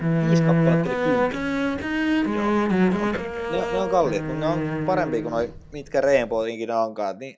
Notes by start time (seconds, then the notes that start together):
0.00 E3
0.86 B3
1.32 C#4
1.81 D#4
2.25 G#3
2.70 F#3
2.91 G#3
3.16 A#3
4.05 D#3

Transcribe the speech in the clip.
viisi kappaletta tuli kympi. Joo, ne on törkeitä. Ne, ne on kalliit, mutta ne on parempi kuin noi, mitkä Rainbow ikinä onkaan, niin